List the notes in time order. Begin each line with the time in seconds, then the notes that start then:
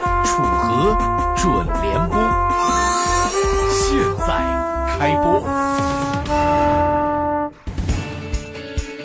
0.00 F4
1.68 E4
2.11 F4
3.32 G4
4.19 E4
5.00 D4
5.44 C#4
6.27 D4